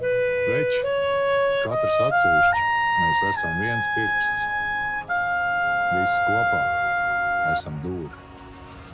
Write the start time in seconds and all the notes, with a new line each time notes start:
0.00 B4
0.83 C#5
1.69 D#5
2.10 F5
2.52 A#5
3.35 G#5
5.07 F5